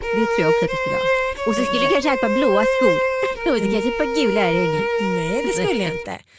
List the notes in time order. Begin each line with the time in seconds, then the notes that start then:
0.02 A#4
0.67 C5
1.36 C#5
2.02 C5
3.35 A#4